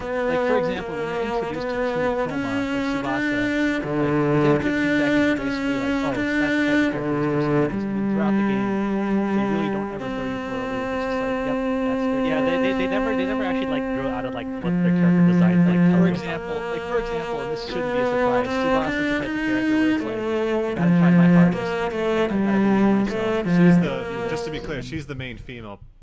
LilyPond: \new Staff \with { instrumentName = "cello" } { \time 4/4 \tempo 4 = 78 b4 ais4 b4 cis'4 | d'4 d4 d'4 cis'4 | d'4 d4 g2~ | g4 c'2.~ |
c'2. f4~ | f4 ais2 b4 | c'8 d'8 dis'4 a4 f4 | ais8 a8 g4 a8 f8 ais4 | }